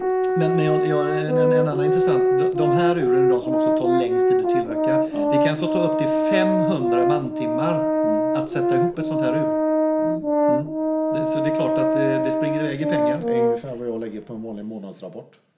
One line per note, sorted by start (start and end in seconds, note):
0.00 1.27 F#4
1.27 1.70 B3
1.72 2.54 F#4
2.54 2.96 F4
2.99 3.41 F#4
3.42 3.82 D#4
3.82 4.03 F4
4.03 4.43 F#4
4.43 4.64 F4
4.67 5.09 D#4
5.11 5.54 D4
5.54 6.78 D#4
6.78 7.21 F4
7.22 8.50 D#4
8.50 8.93 F4
8.97 10.21 D#4
10.21 10.64 D4
10.65 12.78 D#4
12.79 13.20 D4
13.20 13.62 A#3